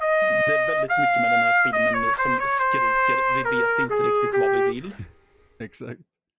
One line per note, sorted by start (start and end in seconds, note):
0.00 0.86 D#5
0.88 1.72 F5
1.72 1.94 D#5
1.94 2.15 C#5
2.17 2.39 C5
2.39 2.59 C#5
2.59 3.44 C5
3.44 3.88 A#4
3.89 4.32 G#4
4.32 4.76 G4